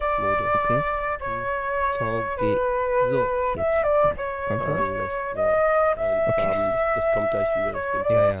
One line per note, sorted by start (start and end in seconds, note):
0.00 1.19 D5
1.20 2.37 C#5
2.37 3.55 B4
3.56 3.83 E5
3.83 4.12 D5
4.17 5.35 C#5
5.35 5.95 D#5
5.96 7.73 E5
7.73 8.02 C#5
8.02 8.32 D5